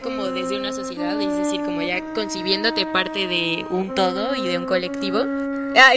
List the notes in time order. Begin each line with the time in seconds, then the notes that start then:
0.00 C4
0.95 D4
1.90 D#4
3.87 C4
4.83 C#4